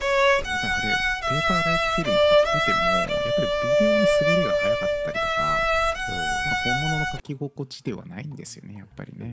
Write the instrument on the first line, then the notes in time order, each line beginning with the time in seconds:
violin
0.01 C#5
0.44 F#5
1.21 E5
2.05 D5
2.45 E5
3.08 D5
5.14 E5
5.94 F#5